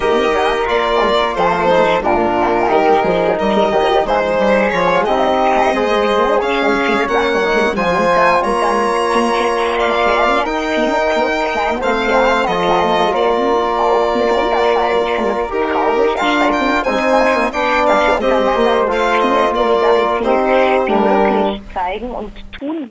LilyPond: <<
  \new Staff \with { instrumentName = "violin" } { \time 4/4 \tempo 4 = 89 dis''4 d''4 c''4 ais'4~ | ais'4 dis''4 c''4 cis''8 dis''8~ | dis''4. f''4 fis''4 gis''8~ | gis''8 ais''2 f''4 g''8~ |
g''4. f''4 dis''4 d''8~ | d''2. ais'4 | f''8 g''8 gis''4 g''8 f''8 dis''4 | f''8 dis''8 d''4 c''4 ais'4 | }
  \new Staff \with { instrumentName = "flute" } { \time 4/4 ais'2 a'4 f'4 | g'8 gis'8 ais'8 g'8 gis'4. g'8~ | g'8 c''4 cis''2 c''8~ | c''8 cis''2 d''4 ais'8~ |
ais'4. c''4 a'4 ais'8~ | ais'1~ | ais'4 c''4 d''4 c''4~ | c''4 ais'4 g'2 | }
  \new Staff \with { instrumentName = "trombone" } { \time 4/4 g'4 f'4. dis'8 d'4 | dis'2. f'8 dis'8~ | dis'8 gis'2 cis'8 dis'8 f'8~ | f'2.~ f'8 dis'8~ |
dis'4. c'4 f'4.~ | f'2. g'4 | f'4 dis'4 d'4 g'4 | f'2 dis'4 d'4 | }
  \new Staff \with { instrumentName = "bassoon" } { \time 4/4 dis4 ais4 f4 ais,4 | dis8 f8 g8 dis8 gis8 g8 f8 c'8~ | c'8 gis4 cis'4 ais4 f8~ | f8 ais2. dis'8~ |
dis'4. a4 f4 ais8~ | ais2. dis'4 | d'4 c'4 b4 c'8 ais8 | a4 ais4 c'4 g4 | }
>>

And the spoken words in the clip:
weniger. Und da denke ich, warum ist das eigentlich nicht systemrelevant? Also es fallen sowieso schon viele Sachen hinten runter und dann sind jetzt, es werden jetzt viele Clubs, kleinere Theater, kleinere Läden auch mit runterfallen. Ich finde es traurig, erschreckend und hoffe, dass wir untereinander so viel Solidarität wie möglich zeigen und tun,